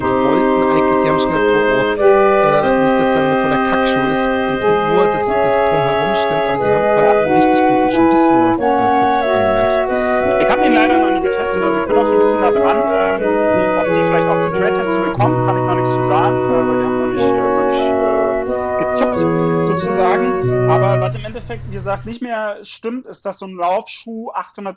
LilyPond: <<
  \new Staff \with { instrumentName = "flute" } { \time 4/4 \tempo 4 = 91 c''2. d''4 | dis''1 | e''2 dis''4 fis''4 | gis''4 fis''4 e''4 dis''8 e''8 |
fis''4 cis''4 b'4 e''4 | dis''4 cis''2 b'4~ | b'2 cis''4 e''4 | dis''4 cis''2 dis''4 | }
  \new Staff \with { instrumentName = "clarinet" } { \time 4/4 g'2 c''4 b'4 | c''1 | cis''2 b'2~ | b'4 cis''2 b'4~ |
b'4 ais'4 gis'4. ais'8 | b'2 ais'4 fis'4~ | fis'1~ | fis'4 gis'4 fis'2 | }
  \new Staff \with { instrumentName = "saxophone" } { \time 4/4 dis'2. g'4~ | g'2. gis'4~ | gis'2. fis'4 | e'4 cis'4 fis'2~ |
fis'4. e'8 dis'4 cis'4 | dis'4 gis'4 fis'8 e'8 dis'4~ | dis'2 cis'2 | b2 ais4 fis4 | }
  \new Staff \with { instrumentName = "tuba" } { \time 4/4 c'2 gis4 g4 | c'2. gis4 | cis'2 gis4 dis'4 | e'4 ais2 b8 cis'8 |
dis'8 e'8 fis'8 fis8 gis4 cis'4 | gis8 fis8 e4 fis4 b,4~ | b,4 b4 ais2 | b4 e4 fis4 b,4 | }
>>